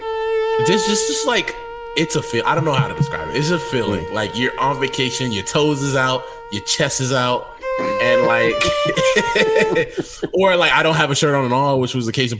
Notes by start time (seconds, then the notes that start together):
0.00 A4
1.31 A#4
7.61 C5
8.50 D5
8.94 C5
9.15 A#4
9.38 A4